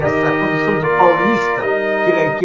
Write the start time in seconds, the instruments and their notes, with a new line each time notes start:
0.00 tuba D#3, trombone G4, horn A#4, trumpet D#5
0.80 tuba A#3, trombone F4, trumpet D5
1.61 tuba G3, trombone D#4, trumpet D#5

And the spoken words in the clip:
essa condição de paulista que ele, que